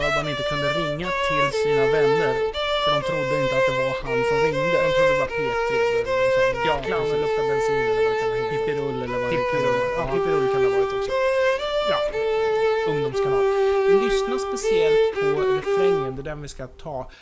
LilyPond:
\new Staff \with { instrumentName = "violin" } { \time 4/4 \tempo 4 = 119 e''8 d''4. cis''4 a'4~ | a'4 d''4 c''2 | ais'4 c''4. ais'4. | c''4 ais'8 a'2~ a'8~ |
a'2 b'2 | g'2 c''4 d''4 | a'2 g'2~ | g'4 a'4 g'8 fis'8 g'4 | }